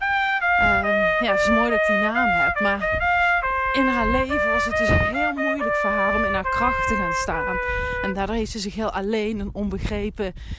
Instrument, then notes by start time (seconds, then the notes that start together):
trumpet
0.00 G5
0.41 F5
0.83 D#5
1.27 D5
1.68 D#5
2.14 F5
2.54 D5
2.80 D#5
2.99 F5
3.42 C5
4.29 D5
4.70 D#5
5.13 F5
5.36 D#5
5.59 D5
6.43 C5
7.32 B4